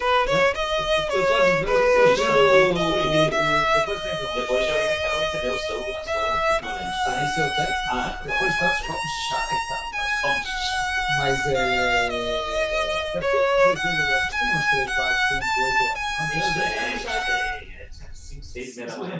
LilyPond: \new Staff \with { instrumentName = "violin" } { \time 4/4 \tempo 4 = 109 b'8 cis''8 dis''4 cis''4 b'4 | cis''4 dis''4 e''4 dis''4~ | dis''2. e''4 | fis''2. gis''4 |
ais''2 gis''4 fis''4~ | fis''4 f''4 dis''2 | cis''4 fis''4 gis''4 fis''4 | a''4 gis''2 fis''4 | }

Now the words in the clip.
Já, eu estou só primeiro Sim, sim, construindo está tudo o, o, o- Depois tem perguntas. Depois eu ainda quero entender o seu, a sua opinião, né? Não sei se eu tenho. Ah, então tá depois de tantos copos de chá e tal. Os copos de chá. Mas é. Até porque, não sei se a gente tem umas 3, 4, 5, 8 horas. Não? A gente tem, a gente tem. É 5, 6 Sim, meia da manhã.